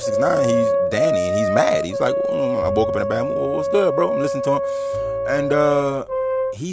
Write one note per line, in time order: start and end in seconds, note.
0.00 0.92 C#5
0.92 1.85 D#5
1.89 6.08 C#5
6.08 6.55 C5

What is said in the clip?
Six Nine. He's Danny, and he's mad. He's like, well, I woke up in a bad mood. What's good, bro? I'm listening to him, and uh, he